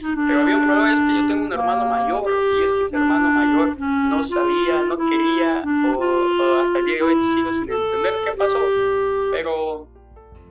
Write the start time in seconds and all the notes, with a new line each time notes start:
0.00 D#4
0.15 D4
1.53 A#3
2.23 G4
2.90 D4
3.76 C#4
4.28 F4
4.95 E4
5.62 D4
5.98 F4
6.97 E4
7.67 A4
8.36 G4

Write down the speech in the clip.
pero había un problema, es que yo tengo un hermano mayor y es que ese hermano mayor no sabía, no quería o, hasta el día de hoy sigo sin entender qué pasó. Pero